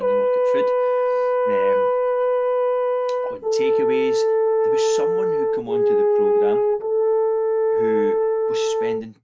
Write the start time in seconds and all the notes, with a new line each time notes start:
0.00 B4
3.42 A4
5.67 G#4
6.80 A4